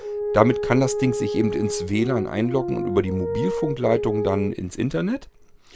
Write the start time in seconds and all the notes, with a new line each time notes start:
0.00 G#4
1.91 F#4
2.32 F4
3.04 A#4
3.79 G#4